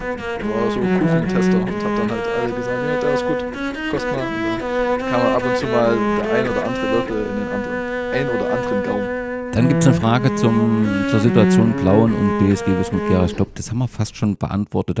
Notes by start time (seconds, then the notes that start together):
0.00 B3
0.19 A#3
0.42 G#3
0.83 F#3
1.02 E3
1.25 F#3
1.69 G#3
2.09 A#3
2.49 B3
3.53 C#4
3.74 D#4
3.97 B3
4.19 E4
4.60 B3
5.00 C4
5.40 B3
5.63 A3
5.84 G#3
6.24 A3
6.47 B3
6.65 C4
7.08 B3
9.58 E3
10.03 G#3
10.84 C#4
11.25 F#3
11.65 C#3
12.09 G#3
12.52 A#3
12.91 G#3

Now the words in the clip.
war so Kuchentester und habe dann halt alle gesagt, ja, der ist gut, kost mal. Und da kam ab und zu mal der ein oder andere Löffel in den anderen, ein oder anderen Gaumen. Dann gibt es eine Frage zum, zur Situation Blauen und BSG Wismut Gera. Ich glaube, das haben wir fast schon beantwortet.